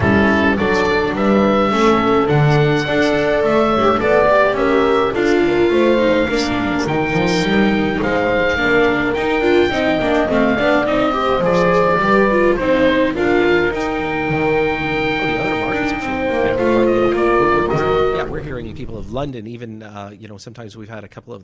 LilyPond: <<
  \new Staff \with { instrumentName = "oboe" } { \time 4/4 \tempo 4 = 105 a'4 d''4 e''2 | fis''2 e''4 d''4 | e''4 f''2. | g''2 f''2 |
g''2 f''4 dis''4 | d''2 c''4 f''4 | g''1~ | g''4 f''8 dis''8 d''4 dis''4 | }
  \new Staff \with { instrumentName = "horn" } { \time 4/4 e'4 a'4 b'4 a'4~ | a'4 d''4. cis''8 d''4 | ais'4 a'8 ais'8 c''4 ais'4~ | ais'2 c''4 ais'4~ |
ais'4 dis''4. d''4 c''8~ | c''4 b'4 c''4 ais'4~ | ais'1 | c''2 ais'2 | }
  \new Staff \with { instrumentName = "viola" } { \time 4/4 cis'4 d'2 cis'4 | d'4 a'4.~ a'16 g'16 a'8 g'8~ | g'4 f'4. dis'8 d'4 | dis'2. d'4 |
dis'8 f'8 dis'8 d'8 c'8 d'8 dis'8 g'8 | gis'4 g'8 f'8 dis'4 f'4 | dis'1~ | dis'4 f'2 fis'4 | }
  \new Staff \with { instrumentName = "double bass" } { \time 4/4 g4 fis4 g4 a4 | d4 d'4 a4 b4 | cis'4 d'4 a4 ais4 | dis8 f8 g4 gis4 ais4 |
dis'8 d'8 c'8 ais8 a8 b8 c'4 | f4 g4 c'4 d'4 | dis'4 dis2 dis'8 d'8 | c'8 ais8 a4 ais4 dis4 | }
>>